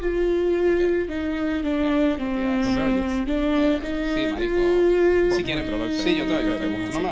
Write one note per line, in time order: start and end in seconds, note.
0.00 1.09 F4
1.09 1.63 D#4
1.63 2.18 D4
2.18 3.26 C4
3.26 3.81 D4
3.82 4.36 D#4
4.37 5.43 F4
5.43 7.07 D#4